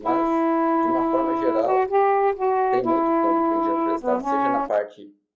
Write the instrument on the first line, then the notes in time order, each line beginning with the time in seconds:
saxophone
0.02 E4
1.63 F#4
1.87 G4
2.35 F#4
2.81 E4
4.00 B3
4.21 C#4